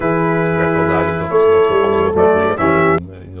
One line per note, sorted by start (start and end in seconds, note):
0.00 1.28 E3
0.00 2.12 E4
0.00 1.27 G#4
0.00 1.27 B4
1.29 1.69 A3
1.29 2.57 A4
1.29 2.15 C#5
1.69 2.12 G3
2.14 2.57 F#3
2.14 2.57 A3
2.14 2.57 D5
2.57 2.98 E3
2.57 2.98 C#4
2.57 2.98 G4
2.57 2.98 E5